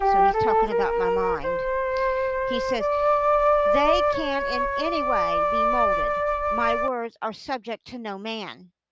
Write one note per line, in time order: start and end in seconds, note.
0.00 0.32 G4
0.33 0.67 A4
0.69 1.38 A#4
1.42 2.78 C5
2.78 4.13 D5
4.13 4.82 C#5
4.82 6.88 D5